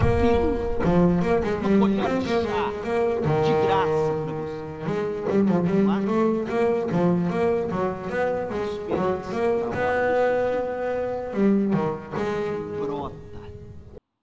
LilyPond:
\new Staff \with { instrumentName = "double bass" } { \time 4/4 \tempo 4 = 148 ais2 f4 ais8 gis8 | g4 c'8 ais8 gis4 ais4 | dis1 | gis4 g8 f8 g4 a4 |
ais4 f4 ais4 fis4 | b4 gis4 fis4 ais4 | b1 | g4 dis4 gis2 | }